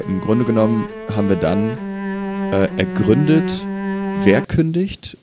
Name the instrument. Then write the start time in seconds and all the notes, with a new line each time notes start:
cello
0.00 G#3
0.89 A3
1.77 G3
2.69 F#3
3.58 G3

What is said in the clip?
im Grunde genommen haben wir dann äh, ergründet, wer kündigt